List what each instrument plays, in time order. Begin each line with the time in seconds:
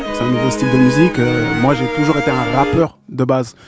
0.00 cello G#3, viola D#4, violin B4 D#5
0.32 violin A#4
0.57 violin B4 G#5
1.13 cello D#3, violin A#4 F#5
1.68 cello A#3, violin F5
2.27 viola D4
2.56 violin G#4